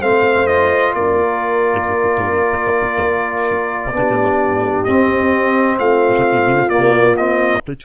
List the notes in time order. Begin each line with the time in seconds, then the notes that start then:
0.00 A3 C4 C5 F5
0.46 F4 D#5
0.94 A#3 A#4 D5
3.92 B3 D4 G4
4.84 C4 D#5
5.78 A3 F4 F5
6.68 A#3 D5
7.17 C4 D#5